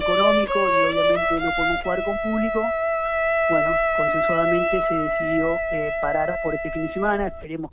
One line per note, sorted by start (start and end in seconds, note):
0.00 0.46 D5
0.47 0.92 C#5
0.92 1.15 D5
1.15 1.39 E5
1.39 1.84 F5
1.84 7.42 E5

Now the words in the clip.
económico y obviamente no podemos jugar con público, bueno, consensuadamente se decidió eh, parar por este fin de semana. Esperemos